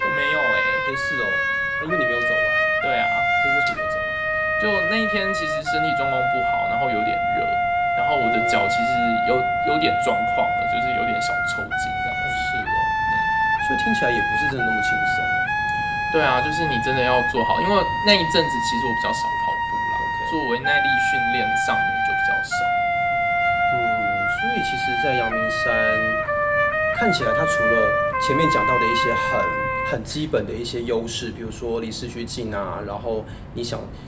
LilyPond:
\new Staff \with { instrumentName = "trumpet" } { \time 4/4 \tempo 4 = 64 c''4 cis''4 dis''4 f''4 | dis''2 f''2~ | f''1~ | f''8 fis''4 a''4 gis''4 fis''8~ |
fis''8 gis''2 ais''4.~ | ais''2 g''2 | f''2 g''4 dis''4 | d''8 dis''16 f''16 d''4 c''2 | }